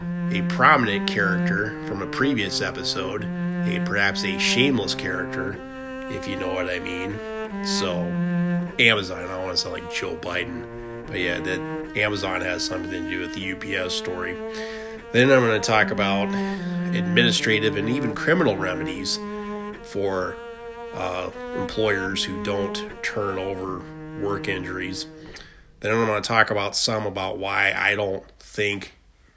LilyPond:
\new Staff \with { instrumentName = "cello" } { \time 4/4 \tempo 4 = 76 f4 g8 f8 dis8 d8 c4 | f4 g4 c4 c'4~ | c'8 ais8 a8 g8 f4 ais4~ | ais4 ais,4 dis4 dis'4~ |
dis'4 a2 ais4 | g4 f4 d4 dis4 | gis4 ais2 b8 ais8 | gis4 ais4 dis2 | }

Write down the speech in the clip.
a prominent character from a previous episode a perhaps a shameless character, if you know what I mean. So Amazon, I don't want to sound like Joe Biden, but yeah, that Amazon has something to do with the UPS story. Then I'm going to talk about administrative and even criminal remedies for uh, employers who don't turn over work injuries. Then I'm going to talk about some about why I don't think